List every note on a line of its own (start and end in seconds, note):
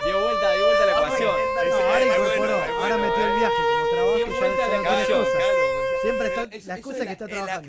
0.00 1.07 D5
1.08 2.66 C5
2.66 4.27 A#4
4.29 6.43 C5